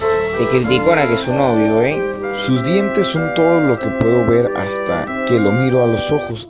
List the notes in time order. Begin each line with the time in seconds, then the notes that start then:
0.00 A3 A4 C5 E5
0.32 G4 B4
0.63 D4 F4 A4 F5
0.95 C4 E4
1.21 D4 D5 G5
1.28 B3
1.56 A3
1.89 G3 G4 C5
2.20 B4 F5
2.52 C4 C5 E5
3.15 B3 D5 F5
3.77 C4 C5 E5
4.41 G3 B4 D5
5.06 C4 C5 E5
5.37 F5
5.66 B3 D5 G5